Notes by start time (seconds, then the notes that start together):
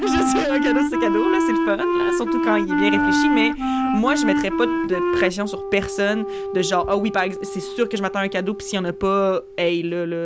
0.00 C4
0.46 D4
0.90 E4
1.77 F4
2.22 E4
2.66 D4
3.56 C4
4.01 D4
4.46 E4
4.89 F4
5.31 G4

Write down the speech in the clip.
Je veux dire, un cadeau, c'est un cadeau, là, c'est le fun, là. Surtout quand il est bien réfléchi. Mais moi, je mettrais pas de pression sur personne de genre, ah oui, par exemple, c'est sûr que je m'attends à un cadeau, puis s'il y en a pas, hey, là, là.